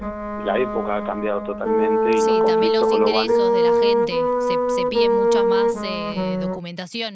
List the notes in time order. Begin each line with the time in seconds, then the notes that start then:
0.00 G#3
1.62 A3
3.26 A#3
4.08 B3
4.93 A#3
5.73 G#3
6.14 F#3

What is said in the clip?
la época ha cambiado totalmente. Y sí, también los ingresos de la gente, se, se pide mucha más eh, documentación,